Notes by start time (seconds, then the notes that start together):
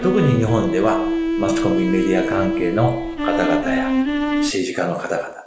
0.00 B3
0.47 E4
3.17 D4
3.62 C4
4.05 D4